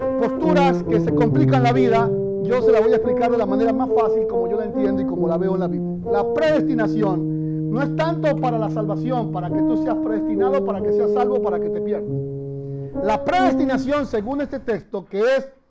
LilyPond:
\new Staff \with { instrumentName = "tuba" } { \time 4/4 \tempo 4 = 139 c'4 f4 e8 d8 c4 | g2 a4 b4 | c'4 a4 ais4 c'4 | f2 ais4 dis4~ |
dis1~ | dis2 dis'2 | g4 gis2. | cis2 cis'4 c'4 | }